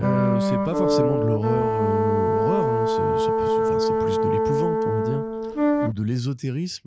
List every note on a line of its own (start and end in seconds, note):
0.00 0.69 G3
0.70 1.39 D3
1.40 5.54 A3
5.54 5.89 D4